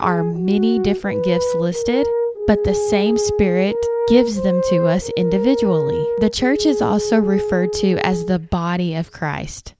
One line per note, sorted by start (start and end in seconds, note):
0.00 0.33 G#4
0.34 1.01 F#4
1.03 1.70 B4
1.72 2.35 A#4
2.35 3.67 G#4
3.67 4.34 A#4
4.34 5.01 C5
5.02 6.35 A#4
6.38 8.38 G#4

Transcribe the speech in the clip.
are many different gifts listed, but the same Spirit gives them to us individually. The church is also referred to as the body of Christ,